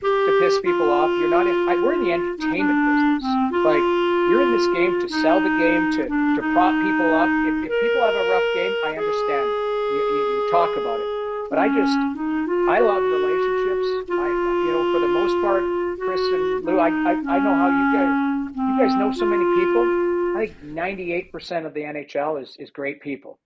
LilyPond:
\new Staff \with { instrumentName = "clarinet" } { \time 4/4 \tempo 4 = 94 g'4 f'2~ f'8. dis'16 | d'4 c'8 f'2~ f'8 | dis'4. d'8 dis'2 | ais'2 gis'2~ |
gis'2 cis'4 dis'8 f'8 | fis'2 f'2~ | f'4 fis'4 dis'4 cis'4~ | cis'4 c'4 f'2 | }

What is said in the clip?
to piss people off. You're not in. I, we're in the entertainment business. Like you're in this game to sell the game, to to prop people up. If if people have a rough game, I understand that. You you, you talk about it, but I just. I love relationships. I, you know, for the most part, Chris and Lou, I, I, I know how you guys, you guys know so many people. I think 98% of the NHL is, is great people.